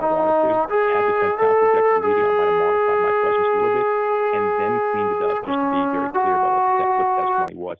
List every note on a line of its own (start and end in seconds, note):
0.00 0.68 D#4
0.69 1.37 G#4
1.37 2.02 A4
2.02 5.43 G#4
5.45 6.13 C#4
6.13 7.48 F#4